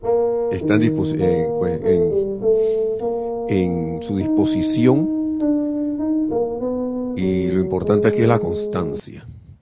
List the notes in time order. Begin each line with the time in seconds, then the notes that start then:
0.03 A#3
0.60 D#3
1.19 A#3
1.82 A3
2.10 G3
2.41 A3
3.00 A#3
4.20 D#4
5.40 D4
5.98 D#4
6.30 A#3
6.60 B3
7.21 F#3
7.82 G#3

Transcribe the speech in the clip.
está en, en, en su disposición y lo importante aquí es la constancia